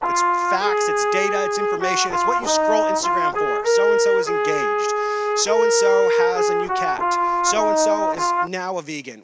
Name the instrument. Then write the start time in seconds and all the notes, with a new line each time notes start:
trombone
0.02 F4
0.61 G#4
1.80 F#4
2.12 F4
2.45 D#4
3.03 F4
3.35 G#4
3.64 A#4
4.26 G#4
5.46 A#4
6.35 G#4
6.68 F#4
7.00 F4
7.56 D#4
8.17 F4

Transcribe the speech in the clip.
It's facts, it's data, it's information, it's what you scroll Instagram for. So and so is engaged. So and so has a new cat. So and so is now a vegan.